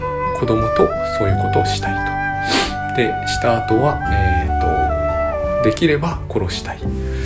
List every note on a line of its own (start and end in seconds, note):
0.00 0.43 B4
0.44 0.89 D5
0.89 1.31 E5
1.31 1.75 F#5
1.79 2.67 G5
2.67 3.99 F#5
3.99 4.44 G5
4.46 4.88 F#5
4.88 5.31 E5
5.31 5.76 D5